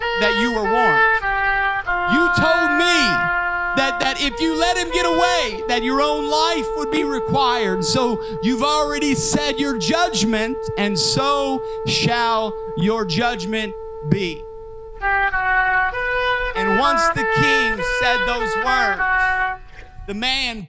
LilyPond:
\new Staff \with { instrumentName = "oboe" } { \time 4/4 \tempo 4 = 98 ais'4 a'4 g'4 f'4~ | f'2. ais'4 | b'4 a'2.~ | a'1~ |
a'1~ | a'1~ | a'8 g'8 fis'4 b'4 a'8 e'8 | a'4 b'4 a'8 g'8 fis'4 | }